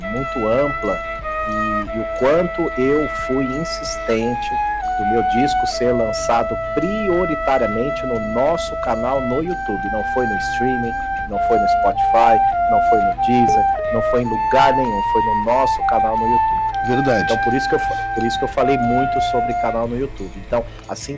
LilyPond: \new Staff \with { instrumentName = "flute" } { \time 4/4 \tempo 4 = 97 e''2 dis''4 e''4~ | e''2~ e''8. gis''4 fis''16~ | fis''4~ fis''16 e''2~ e''8.~ | e''2.~ e''16 g''8.~ |
g''2~ g''16 f''4 g''8.~ | g''16 f''4 g''4 dis''8. a''4 | ais''4 a''8 g''8 a''4 g''4~ | g''2 f''2 | }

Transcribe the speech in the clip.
muito ampla e, e o quanto eu fui insistente do meu disco ser lançado prioritariamente no nosso canal no YouTube, não foi no streaming, não foi no Spotify, não foi no Deezer, não foi em lugar nenhum, foi no nosso canal no YouTube. Verdade. Então por isso que eu, por isso que eu falei muito sobre canal no YouTube. Então, assim